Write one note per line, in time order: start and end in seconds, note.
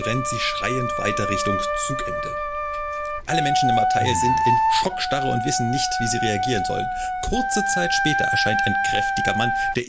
0.00 3.22 D5
3.27 4.04 F#5
4.04 4.85 A5
4.88 7.30 F#5
7.30 9.73 G5